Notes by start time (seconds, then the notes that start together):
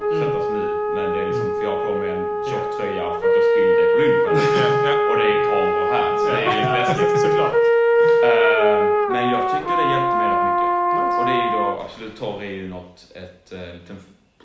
0.00 G#4
3.21 A#4
4.27 G#4
6.44 F#4
6.96 G#4
7.51 A#4
8.58 G#4
9.09 F#4
9.64 F4